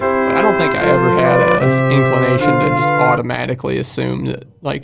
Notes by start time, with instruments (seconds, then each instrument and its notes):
0.00 tuba C4, trombone E4, horn G4, trumpet C5
0.78 tuba F3, trombone F4, horn A4
1.21 horn B4, trumpet D5
1.59 tuba C3, trombone G4, horn C5, trumpet E5
2.38 tuba D3, trombone F4, trumpet F5
2.80 horn B4